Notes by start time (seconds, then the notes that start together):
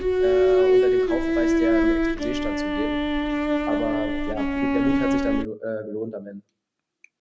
0.00 F#4
1.08 E4
2.18 D4
4.35 C#4